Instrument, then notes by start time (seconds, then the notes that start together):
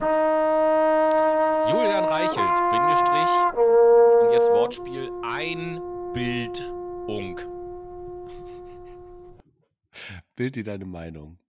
trombone
0.00 D#4
2.37 F4
3.53 A#3
4.70 F4